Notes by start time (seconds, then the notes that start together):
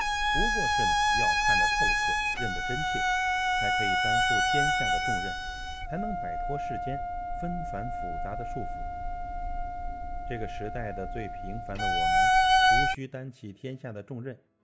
0.00 G#5
2.36 F#5
5.86 F5
11.78 F#5